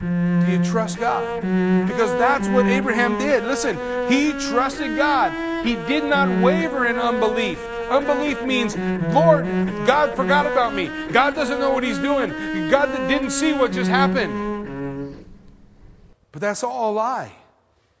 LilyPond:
\new Staff \with { instrumentName = "cello" } { \time 4/4 \tempo 4 = 127 f2 ais4 fis4 | b4 g4 gis4 ais4 | b4 cis'4 dis'4 e'4 | ais4 fis4 b2 |
ais4 b8 ais8 gis8 fis8 e4 | fis8 gis8 ais8 fis8 b8 cis'8 dis'8 cis'8 | b4 cis'4 dis'4 c'4 | cis'4 fis4 gis4 cis4 | }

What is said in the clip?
Do you trust God? Because that's what Abraham did. Listen, he trusted God. He did not waver in unbelief. Unbelief means, Lord, God forgot about me. God doesn't know what he's doing. God didn't see what just happened. But that's all a lie.